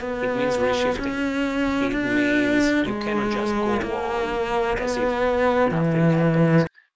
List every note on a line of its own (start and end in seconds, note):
0.00 0.95 B3
0.98 1.91 C#4
1.91 2.85 D4
2.85 3.81 G#3
3.82 4.77 A#3
4.77 5.71 B3
5.71 6.66 E3